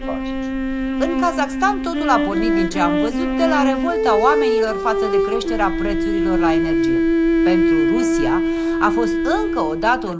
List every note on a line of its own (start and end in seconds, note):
0.00 1.93 C4
1.93 2.31 D4
2.31 2.70 E4
2.73 3.11 D4
3.11 3.89 C4
3.89 4.67 A4
4.68 5.44 G4
5.44 10.12 E4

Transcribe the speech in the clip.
prices and În Kazakhstan totul a pornit din ce am văzut de la revolta oamenilor față de creșterea prețurilor la energie. pentru Rusia a fost încă o dată un